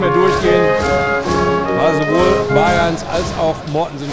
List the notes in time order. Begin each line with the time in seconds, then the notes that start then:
0.00 C#3 F4 G#4 C#5
0.41 G#3 G#4 C5 D#5
0.82 C#4 C#5 F5
1.24 F3 C#4 G#4 C#5
1.64 F#3 A#4 D#5
2.04 G#3 C4 G#4
2.47 C#3 G#3 F5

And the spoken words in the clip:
mehr durchgehen, weil sowohl Bayerns als auch Mortensen